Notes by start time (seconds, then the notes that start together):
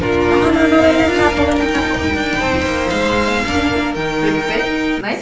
0.00 A#2 D4 F4 A#4
0.53 A#3 A#4 F5
0.79 C4 D#4
1.06 D4 F4
1.32 A#3 D4
1.57 D#4 G5
2.14 D4
2.38 C4 C5
2.65 A#3
2.88 G#3 F5
3.44 A#3 D4 A#4
3.95 D#3 D#4 G5
4.48 D#4